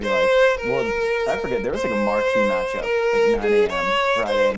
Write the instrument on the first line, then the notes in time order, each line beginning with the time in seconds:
violin
0.03 C5
0.57 A#4
1.73 C5
2.81 A#4
3.41 G#4
3.69 C#5
4.26 C5